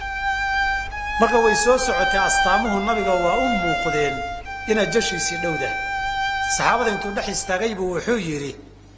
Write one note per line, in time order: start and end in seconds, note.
0.00 0.88 G5
0.91 1.77 G#5
1.77 2.64 G5
2.64 4.41 F5
4.44 7.52 G5